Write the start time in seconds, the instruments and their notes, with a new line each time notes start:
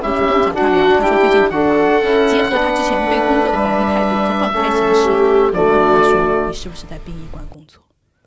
0.00 bassoon C#4, trombone E4, viola G4, oboe E5
0.53 trombone D4, bassoon D4, viola F#4, oboe F#5
1.01 bassoon E4, viola G4, oboe G5
1.50 bassoon D4, trombone F#4, viola A4, oboe F#5
2.02 bassoon C#4, trombone E4
2.49 bassoon B3, trombone D4, viola B4
3.05 bassoon A3
3.52 bassoon G3, oboe E5
4.53 bassoon A3, trombone C#4, viola A4
5.03 viola G4
5.51 bassoon D3, trombone A3, viola F#4, oboe D5